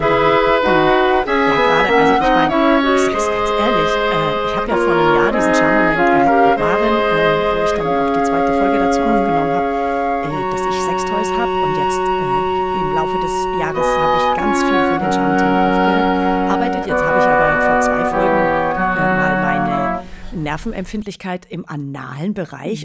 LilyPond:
<<
  \new Staff \with { instrumentName = "flute" } { \time 4/4 \tempo 4 = 96 e''4 fis''4 gis''4 fis''4 | e''8 dis''2. cis''8~ | cis''8 dis''4 f''4 dis''4.~ | dis''8 f''2.~ f''8~ |
f''8 ais''2.~ ais''8~ | ais''2 gis''4. fis''8~ | fis''2. d''4~ | d''4 cis''2. | }
  \new Staff \with { instrumentName = "oboe" } { \time 4/4 b'2 e''4. dis''8 | cis''4 c''2~ c''8 ais'8~ | ais'8 gis'4. ais'8 c''4.~ | c''8 cis''2.~ cis''8~ |
cis''1~ | cis''2 dis''4 cis''4 | ais'2. fis'4~ | fis'4 g'4 fis'4. e'8 | }
  \new Staff \with { instrumentName = "clarinet" } { \time 4/4 gis'4 fis'4 gis'4 cis'8 dis'8 | e'8 fis'8 gis'2~ gis'8 f'8~ | f'8 dis'4 f'8 g'8 gis'4.~ | gis'1~ |
gis'8 fis'2.~ fis'8~ | fis'2. f'4 | cis'2. b4~ | b2. ais4 | }
  \new Staff \with { instrumentName = "bassoon" } { \time 4/4 e'4 dis'4 cis'8 b8 ais8 c'8 | cis'4 gis2~ gis8 ais8~ | ais8 c'4 cis'4 gis4.~ | gis8 cis'2.~ cis'8~ |
cis'8 fis2.~ fis8~ | fis2 b4 cis'4 | fis2. b4 | b,4 e4 fis2 | }
>>